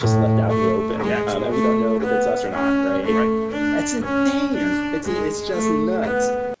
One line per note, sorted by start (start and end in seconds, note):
0.01 0.49 A2
0.49 0.99 A3
1.02 1.51 G#3
1.51 2.02 A3
2.02 2.53 B3
2.53 3.04 C#4
3.04 3.52 A3
3.52 4.02 D4
4.04 4.54 C#4
4.54 5.04 D4
5.05 5.53 G#3
5.53 6.03 A3
6.05 6.54 B3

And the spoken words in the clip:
just left out in the open. Yeah, um, and we don't know if it's us or not, right? Right. That's insane. Yes. It's it's just nuts.